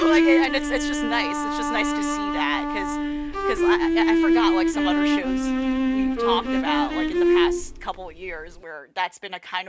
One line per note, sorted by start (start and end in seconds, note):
0.00 0.45 E4
0.45 3.31 D4
3.33 3.57 G4
3.57 3.79 F4
3.79 4.73 E4
4.73 5.21 D4
5.21 6.16 C4
6.16 6.40 A#3
6.44 6.65 C4
6.65 6.88 D4
6.90 7.12 D#4
7.12 7.60 F4